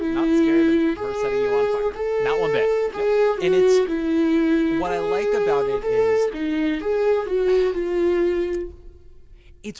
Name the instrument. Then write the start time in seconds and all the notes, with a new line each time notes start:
viola
0.00 E4
0.96 G#4
1.94 A4
2.93 G#4
3.37 F#4
3.87 E4
4.84 G#4
5.82 A4
6.33 D#4
6.80 G#4
7.26 F#4
7.73 F4